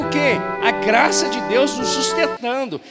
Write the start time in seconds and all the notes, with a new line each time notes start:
0.00 E3 E4 G4 B4
0.30 F#3
0.60 G3 D4
1.77 F#3 A4
2.07 E4